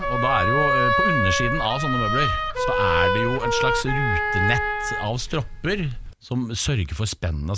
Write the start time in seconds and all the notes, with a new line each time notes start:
0.00 C#5
1.68 D#5
2.55 B4
3.40 A#4
3.86 G#4